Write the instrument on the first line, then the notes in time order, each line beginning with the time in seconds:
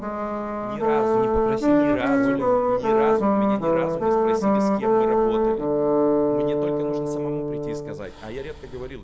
bassoon
0.00 G#3
0.79 A3
1.60 D4
1.98 C#4
2.38 B3
2.82 A3
3.19 G3
3.59 E3
3.99 A3
4.40 G3
4.80 A3
5.57 D3